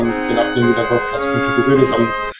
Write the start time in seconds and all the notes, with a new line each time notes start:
0.00 C4 D#4 G#4 F#5
0.59 G#3 G#4 C5
1.13 C#4 C#5 F5
1.74 G#3 C5 D#5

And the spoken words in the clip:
je nachdem wie der Golfplatz konfiguriert ist, am,